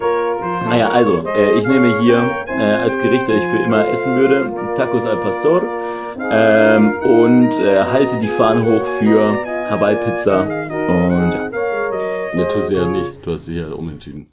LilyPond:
<<
  \new Staff \with { instrumentName = "trumpet" } { \time 4/4 \tempo 4 = 146 cis''4 c''4 cis''4 dis''4 | f''4 g''4 gis''4 g''4 | gis''4 f''2 d''4~ | d''2. f''4~ |
f''4 fis''4 ais''2 | gis''4 fis''8 gis''8 ais''4 gis''4~ | gis''4 fis''8 f''8 dis''4 fis''4 | f''4 dis''2 cis''4 | }
  \new Staff \with { instrumentName = "saxophone" } { \time 4/4 ais'4. a'8 ais'8 cis''8 c''4 | cis''2 c''2~ | c''2. ais'4~ | ais'2. gis'4 |
ais'2. dis''4 | gis'4 cis''4 dis''8 d''8 dis''4 | d''4 dis''4 ais'4 gis'4 | cis''2 c''4 gis'4 | }
  \new Staff \with { instrumentName = "horn" } { \time 4/4 f'2. gis'4~ | gis'4 ais'4 e'8 f'8 g'4 | f'1~ | f'2. dis'4 |
f'4 dis'2 fis'4 | f'4 fis'2 f'8 dis'8 | f'4 ais'8 gis'8 fis'8 f'8 dis'4 | ais'2 gis'8 fis'8 f'4 | }
  \new Staff \with { instrumentName = "tuba" } { \time 4/4 ais4 f4 ais4 gis4 | cis'4 c'8 ais8 c'2 | f4 a2 ais4~ | ais2. c'4 |
d'4 dis'4. cis'8 b4~ | b8 gis8 ais4 b2 | ais4 dis4 dis'8 cis'8 c'4 | ais8 gis8 fis4 gis4 cis4 | }
>>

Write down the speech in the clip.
Naja, also, äh, ich nehme hier äh, als Gericht, das ich für immer essen würde, Tacos al Pastor ähm, und äh, halte die Fahne hoch für Hawaii-Pizza und ja. Ne, tu sie ja nicht. Du hast dich ja umentschieden.